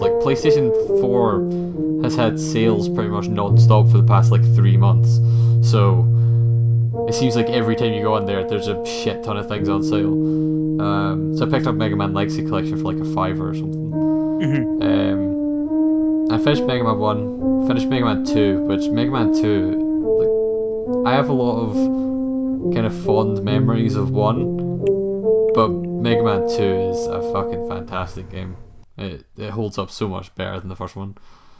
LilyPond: \new Staff \with { instrumentName = "tuba" } { \time 4/4 \tempo 4 = 69 ais8 a8 g8 f8 dis4 f4 | ais,1 | ais2. dis4~ | dis1 |
dis'4 d'4 dis'4 b4 | c'4 d'4 dis'4 a4 | b4 c'4 f8 g8 c4 | f8 g8 a8 f8 ais2 | }